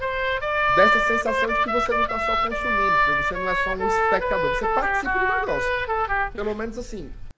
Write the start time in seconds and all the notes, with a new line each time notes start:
0.00 C5
0.40 D5
1.26 C5
1.48 D5
1.67 E5
1.91 D5
2.08 E5
2.50 D5
3.33 C#5
3.79 A4
4.20 B4
4.62 A4
4.81 G4
5.04 F#4
5.47 B4
5.87 A4
6.08 G4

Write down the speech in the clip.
dessa sensação de que você não está só consumindo, você não é só um espectador, você participa do negócio. Pelo menos assim,